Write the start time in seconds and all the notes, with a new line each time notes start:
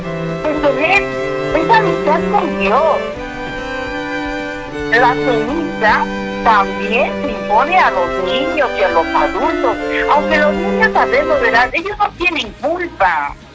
0.00 E3 G4 C5 E5
0.42 D3
0.81 C3
1.19 D3
1.62 E3
1.98 F#3
2.37 G3 D5
2.77 A3
3.12 B3 D4 B4 G5
3.56 C4
3.90 D4
4.71 D3 A4 F#5
5.47 G3 B4 G5
7.04 G4 D5
7.81 C4 C5 E5
8.25 F5
8.58 B3 D5 G5
8.98 C#4 E4 E5
9.34 D4 F4 F5
9.78 A4 C5
10.14 G3 G4
10.56 B4
10.92 C4 C5 E5